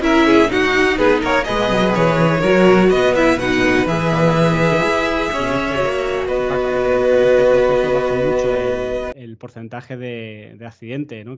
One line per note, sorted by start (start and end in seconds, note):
0.00 0.48 C#4
0.00 0.47 E4
0.00 0.26 A#4
0.00 0.51 E5
0.26 0.50 G#4
0.47 1.43 D#4
0.47 0.98 D#4
0.47 0.97 F#4
0.47 0.97 F#5
0.97 1.22 B3
0.97 1.21 G#4
0.97 1.21 B4
1.21 1.47 A#3
1.21 1.45 A#4
1.21 1.44 C#5
1.44 1.70 G#3
1.44 2.40 G#4
1.44 2.40 B4
1.44 1.92 D#5
1.70 1.94 F#3
1.94 2.42 E3
1.94 2.90 C#5
2.40 2.90 F#3
2.40 3.15 F#4
2.40 2.88 A#4
2.90 3.38 B3
2.90 5.30 B4
2.90 3.14 D#5
3.15 3.39 E4
3.15 3.39 E5
3.38 3.85 B2
3.38 3.87 D#4
3.38 3.87 F#5
3.85 4.81 E3
3.85 5.74 G#4
3.85 6.27 E5
4.82 5.30 E4
5.32 5.80 C#4
5.32 6.27 C#5
5.74 9.10 F#4
5.80 6.28 A#3
6.27 9.12 B3
6.27 9.12 B4
6.27 9.12 D#5